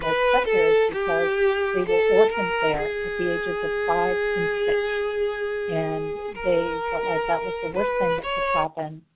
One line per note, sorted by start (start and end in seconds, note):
0.01 0.44 B4
0.44 0.90 A4
0.92 1.85 G4
1.87 2.30 A4
2.30 2.76 A#4
2.76 6.34 G#4
6.34 7.73 A#4
7.75 8.21 B4
8.23 8.65 C#5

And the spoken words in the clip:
they're stuck there is because they were orphaned there at the ages of five and six. And they felt like that was the worst thing that could happen